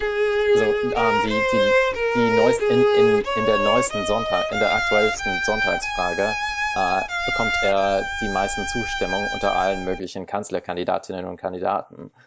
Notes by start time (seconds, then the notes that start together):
0.00 G#4
0.94 A#4
1.29 C5
1.94 A#4
2.59 G#4
3.24 C#5
3.90 D#5
4.52 F5
5.18 G5
5.81 G#5
7.08 F5
7.77 G5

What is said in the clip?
so, ähm, die, die, die neuest, in, in, in der neuesten Sonntag, in der aktuellsten Sonntagsfrage, äh, bekommt er die meisten Zustimmung unter allen möglichen Kanzlerkandidatinnen und Kandidaten.